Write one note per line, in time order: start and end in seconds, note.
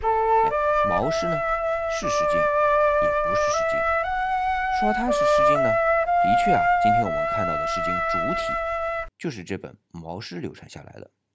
0.02 0.50 A4
0.50 1.00 D5
1.01 2.02 E5
2.02 3.53 D5
3.53 4.03 E5
4.03 5.04 F#5
5.07 5.54 D5
5.54 6.05 E5
6.05 7.03 F5
7.03 9.05 E5